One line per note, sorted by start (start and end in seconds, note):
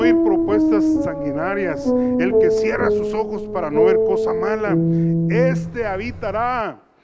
0.00 0.47 E4
0.47 0.94 D#4
0.95 1.85 C#4
1.85 2.30 B3
2.30 2.77 A3
2.79 3.72 G#3
3.72 4.66 A3
4.66 5.60 E3